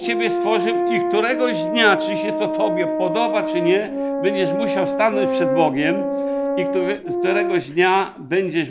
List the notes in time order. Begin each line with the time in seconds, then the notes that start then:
0.00 F4
1.28 D#4
3.85 C#4
5.09 C4
5.74 C#4
7.03 F4